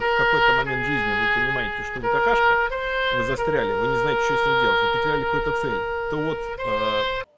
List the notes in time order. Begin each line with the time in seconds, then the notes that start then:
0.00 A#4
0.65 G#4
2.02 A#4
2.70 C5
3.37 A#4
6.57 C5